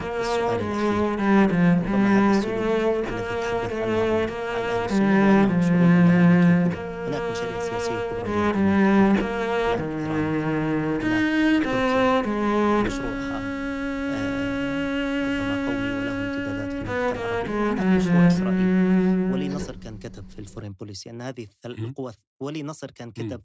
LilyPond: \new Staff \with { instrumentName = "cello" } { \time 4/4 \tempo 4 = 98 ais4 gis4 g8 f8 g4 | a4 ais4 a4 ais4 | g4 f2 ais4~ | ais4. gis8 g4 ais4 |
dis2 dis'4 c'4 | gis4 cis'2.~ | cis'2.~ cis'8 b8 | ais8 gis8 fis8 f8 fis2 | }